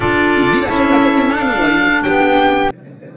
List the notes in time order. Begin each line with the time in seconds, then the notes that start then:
0.00 D4 F4 A4 D5
0.66 C#4 E4 E5
1.36 D4 F5
2.03 B3 G4 G5